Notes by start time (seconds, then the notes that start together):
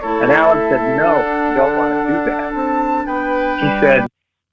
0.00 A3 E4 A4 C#5
0.52 E5
0.99 D4 F#5
1.55 D3
2.02 D4
2.54 C4 A5
3.06 B3 B4 G5
3.60 G3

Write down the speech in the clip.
And Alan said, no, you don't want to do that. He said,